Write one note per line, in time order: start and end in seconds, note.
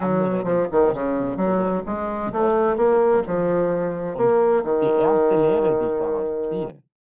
0.00 0.43 F#3
0.43 0.67 F3
0.71 0.94 D#3
0.94 1.36 C#3
1.36 1.83 F#3
1.85 2.32 G#3
2.32 2.77 A3
2.77 3.23 A#3
3.26 4.17 F3
4.17 4.63 A#3
4.64 6.70 D#3